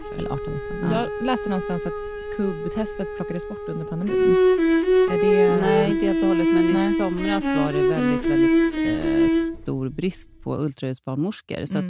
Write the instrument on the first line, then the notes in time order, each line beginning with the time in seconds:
viola
0.00 G#4
4.07 F#4
4.57 E4
4.83 F#4
5.08 G#4
5.63 A4
5.86 E4
7.18 D#4
7.41 C#4
7.70 F#4
7.95 B3
8.23 E4
8.72 D#4
9.03 E4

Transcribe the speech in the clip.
Eller 18 19. Jag läste någonstans att KUB-testet plockades bort under pandemin. Det... Nej, inte helt och hållet, men Nej. i somras var det väldigt, väldigt eh, stor brist på ultraljudsbarnmorskor, så Mm.